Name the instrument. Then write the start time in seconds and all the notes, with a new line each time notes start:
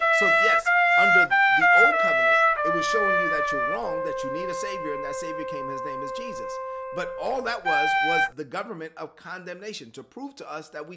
trumpet
0.00 E5
0.65 F5
1.30 G5
1.61 F5
1.92 E5
2.56 D5
3.81 C5
7.64 G5